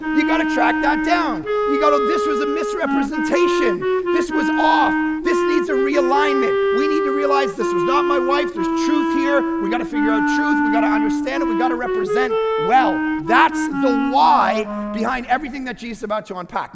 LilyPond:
\new Staff \with { instrumentName = "clarinet" } { \time 4/4 \tempo 4 = 127 dis'2. gis'4~ | gis'2 cis'8 dis'8 f'4 | fis'8 f'8 dis'2 f'4 | g'8 f'8 g'2. |
f'2 e'2~ | e'4 d'2. | e'4 fis'8 gis'8 a'4 dis'4 | e'8 dis'8 cis'4 b8 a8 gis4 | }